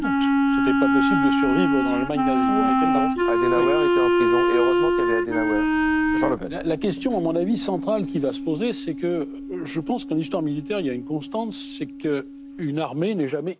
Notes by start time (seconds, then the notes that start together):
0.00 C#4
2.13 C4
3.15 F4
5.28 D#4
6.33 C#4